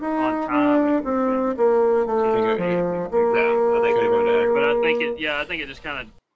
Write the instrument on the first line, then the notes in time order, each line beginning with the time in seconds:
bassoon
0.00 D#4
0.50 D4
1.03 C4
1.57 A#3
2.05 A3
2.57 F3
3.10 A#3